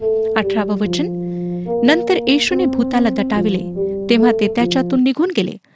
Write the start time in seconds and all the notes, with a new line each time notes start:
0.00 A3
0.42 G3
0.84 F3
1.66 A#3
2.50 C4
3.34 F3
3.75 G3
4.16 A3
4.59 F3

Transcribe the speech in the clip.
अठरावं वचन. नंतर येशूने भूताला दटाविले तेव्हा ते त्याच्यातून निघून गेले